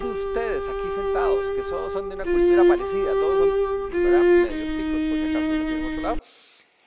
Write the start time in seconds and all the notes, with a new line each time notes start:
0.00 G4
2.25 F4
2.78 G4
3.93 F4
4.49 D#4